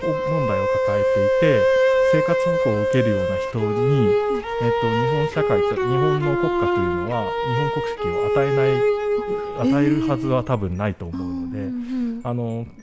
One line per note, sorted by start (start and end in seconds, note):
0.00 3.53 C5
3.58 4.43 G#4
4.43 5.31 A#4
5.34 5.76 G#4
5.76 6.20 F#4
6.20 7.09 F4
7.11 7.96 A#4
7.96 9.73 G#4